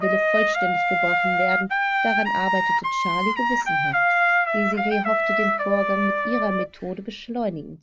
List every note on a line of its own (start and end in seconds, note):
0.00 0.54 D#5
0.54 1.66 F5
1.69 2.25 G5
2.25 2.81 A#5
2.83 3.36 C6
3.36 3.64 A#5
3.65 3.93 G5
3.93 4.45 F5
4.45 4.73 E5
4.76 4.90 F5
4.90 5.04 G5
5.04 5.58 E5
5.58 6.70 D5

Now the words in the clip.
Wille vollständig gebrochen werden, daran arbeitete Charlie gewissenhaft. Desiree hoffte den Vorgang mit ihrer Methode beschleunigen